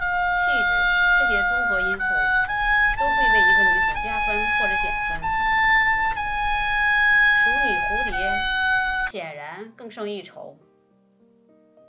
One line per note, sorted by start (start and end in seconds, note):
0.00 1.97 F5
1.99 2.47 F#5
2.47 2.96 G#5
2.96 3.95 A5
3.95 5.18 G#5
5.21 6.16 A5
6.16 8.11 G#5
8.11 9.10 F#5